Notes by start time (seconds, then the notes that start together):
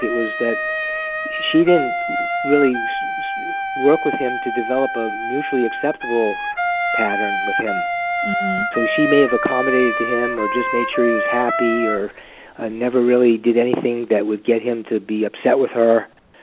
0.00 D#5
1.65 F5
2.72 G5
6.00 G#5
6.56 F5
7.08 G5
7.65 F5
8.73 D#5
9.28 D5
10.37 C5
10.93 D5
11.47 E5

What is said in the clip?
It was that she didn't really work with him to develop a mutually acceptable pattern with him. mm-hmm. So she may have accommodated to him, or just made sure he was happy, or uh, never really did anything that would get him to be upset with her,